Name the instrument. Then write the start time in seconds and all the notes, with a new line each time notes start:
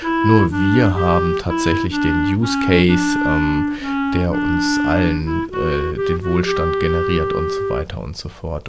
clarinet
0.02 E4
0.50 D4
0.94 G4
1.46 E4
1.89 D4
2.39 C#4
2.85 D4
3.79 C#4
4.29 D4
5.23 E4
5.50 F#4
5.94 G4
6.20 F#4
6.43 G4